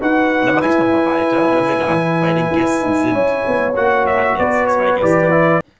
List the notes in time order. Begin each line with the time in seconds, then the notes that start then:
0.00 D#4 F#4 B4 F#5
0.60 E4 G#5
1.86 E3
2.50 E4
2.81 D#4
3.11 C#4 C#5
3.47 B3
3.75 A#3 F#4 F#5
4.06 E5
4.36 B3 B4 D5
4.66 C#5
5.00 E3 G4 D5
5.30 E4